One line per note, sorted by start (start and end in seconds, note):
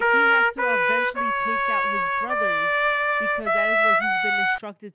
0.00 0.54 A#4
0.57 1.14 B4
1.15 2.28 C#5
2.28 3.43 D5
3.45 4.00 E5
4.00 4.57 F#5